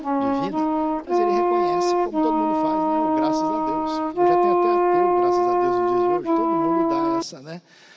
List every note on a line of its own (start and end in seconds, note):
0.00 0.49 C#4
0.49 1.01 D#4
1.04 2.07 F4
2.09 4.13 D#4
4.13 6.20 F4
6.21 7.22 E4